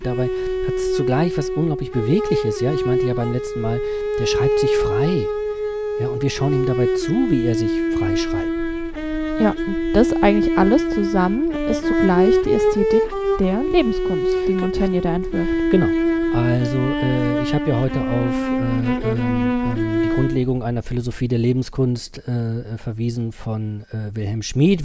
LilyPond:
\new Staff \with { instrumentName = "viola" } { \time 4/4 \tempo 4 = 94 fis'2. gis'4 | fis'4 gis'2.~ | gis'2 fis'4 e'4~ | e'2 dis'4 e'4~ |
e'2 d'8 e'8 fis'8 gis'8 | a'8 g'8 fis'2. | e'2 d'2 | c'4. b16 a16 b4 e'4 | }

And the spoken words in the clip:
Dabei hat es zugleich was unglaublich Bewegliches. Ja? Ich meinte ja beim letzten Mal, der schreibt sich frei. Ja? Und wir schauen ihm dabei zu, wie er sich frei schreibt. Ja, und das eigentlich alles zusammen ist zugleich die Ästhetik der Lebenskunst, die Montaigne da entwirft. Genau. Also äh, ich habe ja heute auf äh, ähm, ähm, die Grundlegung einer Philosophie der Lebenskunst äh, verwiesen von äh, Wilhelm Schmid.